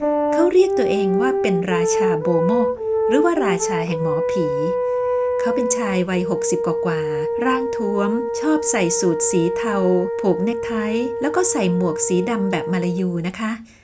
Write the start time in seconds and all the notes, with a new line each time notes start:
0.00 D4
0.57 G4
1.67 A4
2.20 B4
2.77 A4
3.34 G4
3.59 A4
3.87 B4
6.12 A#4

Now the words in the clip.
เขาเรียกตัวเองว่าเป็นราชาโบโมหรือว่าราชาแห่งหมอผี เขาเป็นชายวัย 60 กว่ากว่า ร่างท้วมชอบใส่สูทสีเทาผูกเนคไทแล้วก็ใส่หมวกสีดำแบบมาลายูนะคะ